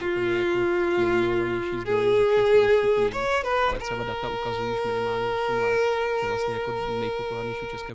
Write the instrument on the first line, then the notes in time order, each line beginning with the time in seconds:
violin
0.00 F4
1.85 G#4
3.12 C#5
3.43 B4
3.80 A#4